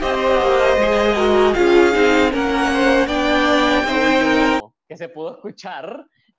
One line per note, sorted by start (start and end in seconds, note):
0.00 0.41 C4
0.00 0.77 G4
0.00 1.14 C5
0.00 1.54 D#5
0.41 0.76 A#3
0.76 1.53 G#3
0.76 1.16 G#4
1.14 1.54 F#4
1.14 1.53 A#4
1.54 1.95 C#4
1.54 1.91 F4
1.54 2.32 G#4
1.54 2.31 F5
1.91 2.33 C4
1.91 2.30 D#4
2.31 3.07 A#3
2.31 3.08 C#4
2.31 2.71 A#4
2.31 3.07 F#5
2.73 3.07 C5
3.07 3.83 B3
3.07 3.85 D4
3.07 3.84 D5
3.07 4.60 G5
3.83 4.60 C4
3.83 4.60 D#4
3.83 4.22 C5
4.22 4.60 A#4